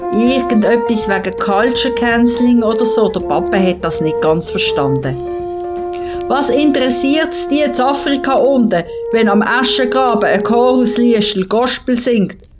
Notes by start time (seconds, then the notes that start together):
0.00 F4
0.61 A#4
0.93 A4
1.25 A#4
2.55 A4
3.14 F4
3.80 A#4
4.44 A4
5.04 F4
8.85 A#4
9.47 G#4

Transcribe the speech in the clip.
Irgendetwas wegen Culture Canceling oder so. Der Papa hat das nicht ganz verstanden. Was interessiert es die in Afrika unten, wenn am Aschengraben ein Chorusliestel Gospel singt?